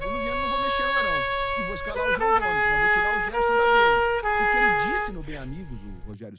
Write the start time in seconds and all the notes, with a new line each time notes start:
0.00 C#5
1.94 B4
2.19 A4
2.40 G#4
3.33 A#4
4.23 G#4